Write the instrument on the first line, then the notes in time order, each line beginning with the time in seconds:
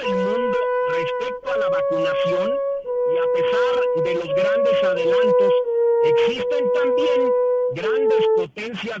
horn
0.01 B4
1.43 C#5
2.85 B4
4.25 C#5
4.95 B4
5.63 A#4
6.36 B4
7.79 A4